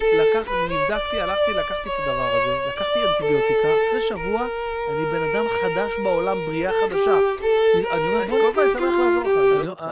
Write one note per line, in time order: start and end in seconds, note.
0.00 0.43 A4
0.46 0.69 B4
0.69 0.92 C#5
0.93 1.85 D5
1.85 2.76 C#5
2.76 3.21 D5
3.21 4.13 A4
4.16 6.67 A#4
6.67 6.90 A4
6.92 7.38 G4
7.42 7.83 A4
7.83 8.29 A#4
8.30 8.53 A4
8.54 8.77 G4
8.79 9.24 F4
9.24 9.65 G4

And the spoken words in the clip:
לקח, נבדקתי, הלכתי, לקחתי את הדבר הזה, לקחתי אנטיביוטיקה, אחרי שבוע אני בן אדם חדש בעולם, בריאה חדשה. אני אומר, בוא'נה, קודם כל אני שמח לעזור לך, אני אוהב אותך.